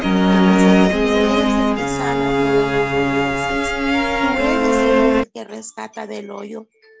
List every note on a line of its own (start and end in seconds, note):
0.00 0.90 F#3
0.00 0.89 C#4
0.00 0.89 A#4
0.00 1.74 D#5
0.89 1.78 G#3
0.89 1.76 C4
0.89 3.93 G#4
1.76 3.49 C#3
1.76 4.37 C#4
1.76 5.24 F5
3.49 4.36 C#4
3.93 4.36 A#4
4.37 5.24 A3
4.37 5.24 C4
4.37 5.24 C5